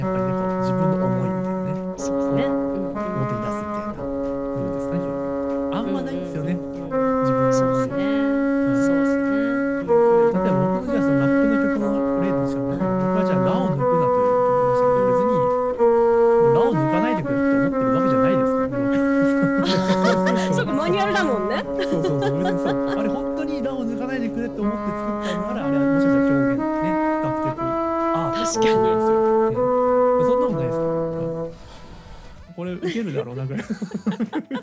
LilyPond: \new Staff \with { instrumentName = "bassoon" } { \time 4/4 \tempo 4 = 61 fis2 cis4 gis4 | cis2. c'4 | cis'2 ais8 fis8 cis'4 | cis4 fis4 b2 |
ais4 dis'8 cis'8 c'4 cis'4 | fis4 gis4 cis2~ | cis4 gis4 cis'4 dis'4 | e'4 a4 b4 e4 | }